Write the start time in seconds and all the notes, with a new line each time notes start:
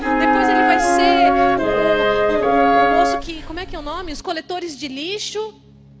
0.00 C4 D#4 G#4 G#5
0.40 F#5
0.78 C#4 F4 F5
1.21 F#4 C#5
1.58 G#3 G#4 C5 D#5
2.38 C#4 C#5 F5